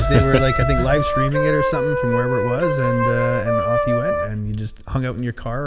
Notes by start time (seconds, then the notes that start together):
0.00 E5
0.87 D5
1.33 C5
1.72 B4
2.60 C5
3.44 D5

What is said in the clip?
they were like I think live streaming it or something from wherever it was, and uh, and off you went, and you just hung out in your car